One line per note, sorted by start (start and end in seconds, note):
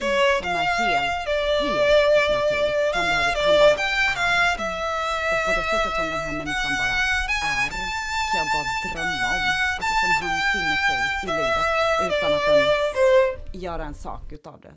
0.00 0.42 C#5
0.43 1.26 F5
1.26 2.92 D5
2.93 3.34 F5
3.34 3.76 D5
3.77 4.15 G5
4.15 4.57 F5
4.58 6.45 E5
6.45 7.27 F#5
7.27 7.69 G#5
7.70 8.95 A5
8.96 9.79 F#5
9.81 10.21 A5
10.21 11.25 G5
11.27 12.09 E5
12.09 12.92 D5
12.94 13.36 C5